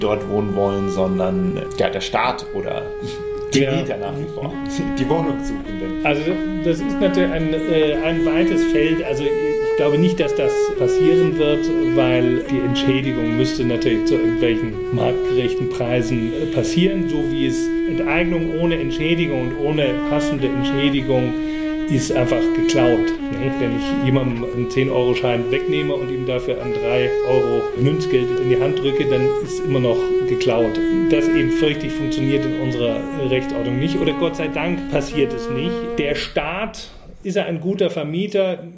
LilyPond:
\new Staff \with { instrumentName = "viola" } { \time 4/4 \tempo 4 = 53 g'2 gis'2 | cis'4 dis'4 cis'8 dis'8 e'4 | a'4 gis'8 fis'8 e'4 cis'8 dis'8 | e'4 fis'4 e'2~ |
e'4. d'8 cis'8 dis'4 e'8~ | e'8 cis'4 fis'2 gis'8~ | gis'8 fis'4 gis'8 fis'4 e'4 | dis'4 cis'2 ais4 | }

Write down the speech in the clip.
dort wohnen wollen, sondern ja, der Staat oder Die ja. Mieter nach wie vor, die Wohnungssuchenden. Also das ist natürlich ein, äh, ein weites Feld. Also ich glaube nicht, dass das passieren wird, weil die Entschädigung müsste natürlich zu irgendwelchen marktgerechten Preisen äh, passieren, so wie es Enteignung ohne Entschädigung und ohne passende Entschädigung ist einfach geklaut. Nicht? Wenn ich jemandem einen 10-Euro-Schein wegnehme und ihm dafür ein 3 Euro Münzgeld in die Hand drücke, dann ist immer noch geklaut. Das eben fürchte ich funktioniert in unserer Rechtsordnung nicht oder Gott sei Dank passiert es nicht. Der Staat ist er ein guter Vermieter?